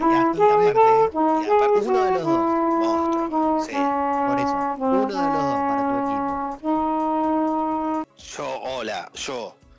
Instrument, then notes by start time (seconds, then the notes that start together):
saxophone
0.00 E4
0.37 G#4
0.73 A4
1.12 D#4
1.46 G#4
1.83 F#4
2.20 E4
3.29 D#4
3.68 C#4
4.76 C4
5.10 C#4
6.60 D#4